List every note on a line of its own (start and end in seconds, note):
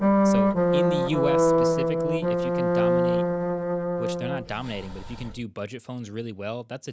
0.00 0.54 G3
0.54 1.09 F3
1.11 2.20 E3
2.20 4.42 F3